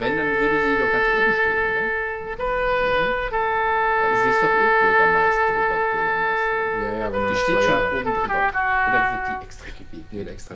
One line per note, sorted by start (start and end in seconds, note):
0.00 2.36 A4
2.38 3.31 B4
3.31 7.09 A4
7.12 8.05 B4
8.05 8.28 A4
8.28 8.51 G4
8.53 9.47 F#4